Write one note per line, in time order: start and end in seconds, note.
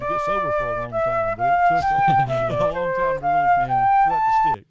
0.00 0.88 D5
0.91 1.36 E5
1.37 1.81 F5
1.81 2.27 G5
2.27 2.50 E5
2.50 2.73 D5
2.74 3.19 C5
3.21 3.67 F5
3.68 4.09 G5
4.09 4.54 A5